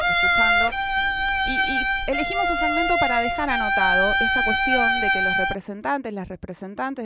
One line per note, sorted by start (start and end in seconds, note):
0.00 0.69 F5
0.71 2.09 G5
2.12 3.48 F5
3.48 5.55 G5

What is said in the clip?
escuchando. Y, elegimos un fragmento para dejar anotado esta cuestión de que los representantes, las representantes